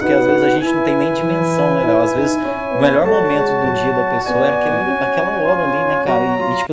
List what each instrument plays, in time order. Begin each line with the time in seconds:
0.00 trombone B3, tuba D#4, horn F#4, trumpet F#5
0.60 tuba E4, trombone E4, horn B4, trumpet G#5
1.20 tuba E3
1.83 tuba E4
2.13 tuba D#4
2.41 tuba C#4, horn C#5
2.71 tuba B3
3.03 tuba A3, trombone F#4, trumpet A5
3.33 tuba G#3
3.63 tuba F#3
4.23 tuba B3, horn D5, trumpet G#5
4.86 tuba C#4, horn C#5
5.44 trombone F4
6.05 tuba F#3, trombone F#4, trumpet A#5
6.38 trombone F4